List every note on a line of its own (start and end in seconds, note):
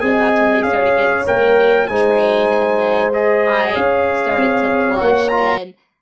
0.00 0.63 C4
0.00 1.24 G#4
0.00 0.65 D#5
0.00 0.62 G#5
0.62 1.26 C#4
0.62 1.89 C#5
0.62 1.24 F5
1.26 1.88 A#3
1.26 1.88 A#4
1.26 1.87 G5
1.87 3.74 G#3
1.87 3.12 D#4
1.87 3.73 C5
1.87 3.11 G#5
3.13 4.95 G#4
3.13 3.75 D#5
3.73 4.36 C#4
3.73 5.58 C#5
3.73 4.98 F5
4.36 4.98 C4
4.95 5.58 A#3
4.95 5.26 F#4
4.95 5.28 F#5
5.28 5.58 F4
5.28 5.58 A#5